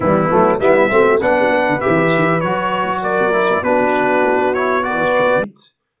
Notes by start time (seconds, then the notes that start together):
0.00 E3 G3 B3 E4
0.30 F#3 A3
0.59 G3 B3 E4 E5
0.90 A3 C4 F#4
1.19 B3 D4 B4 F#5
1.80 G4 E5
1.86 E3
2.40 F#3 F#4 C#5
3.02 A#4 D5
3.33 E4
3.62 B3 D4 F#4 B4
4.54 E4 C#5
4.82 F#4 B4 D5